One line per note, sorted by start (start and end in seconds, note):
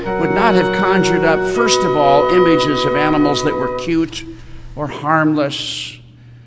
0.00 1.58 F#3
0.00 1.54 A#4
0.00 1.54 F#5
0.07 3.91 F#4
1.54 3.90 B3
1.54 3.85 B4
1.54 3.85 D#5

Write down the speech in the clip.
would not have conjured up, first of all, images of animals that were cute or harmless.